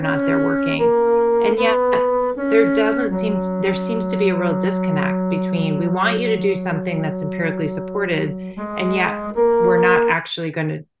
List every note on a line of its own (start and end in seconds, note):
0.00 0.78 C#4
0.78 1.56 A#3
1.56 2.34 B3
2.36 3.09 C#4
3.09 8.55 F#3
8.56 9.34 G#3
9.34 10.12 A#3